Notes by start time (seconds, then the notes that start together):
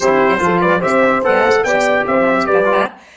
0.00 C4 E4 G4 C5
0.39 F3 F4 A4
0.60 B4 D5
0.79 C4 G4 C5 E5
1.22 B3 A4 F#5
1.46 A3
1.63 B3 G4 D5 G5
2.06 C4 C5 E5
2.46 G3 B4 D5
2.64 F4